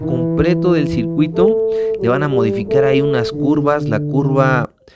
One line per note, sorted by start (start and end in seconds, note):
0.00 1.33 E3
1.34 1.98 A3
1.98 2.30 F#3
2.30 2.63 G3
2.68 3.32 A3
3.32 4.65 D3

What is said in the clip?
completo del circuito. Le van a modificar ahí unas curvas. La curva